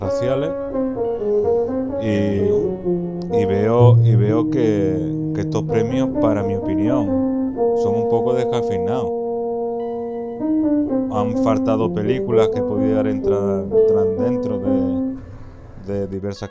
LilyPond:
\new Staff \with { instrumentName = "tuba" } { \time 4/4 \tempo 4 = 127 cis'4. c'8 ais8 gis8 ais8 c'8 | cis'4 gis8 fis8 f4 ais4 | ais,4 dis2. | ais8 c'8 d'8 ais8 dis'8 d'8 c'4 |
ais1~ | ais2 dis'8 d'8 c'8 b8 | c'4 f8 g8 a8 b8 c'4 | g4 a4 b4 c'4 | }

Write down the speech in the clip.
raciales. Y, y veo, y veo que, estos premios, para mi opinión, son un poco descafeinados. Han faltado películas que entrar, entrar dentro de, de diversas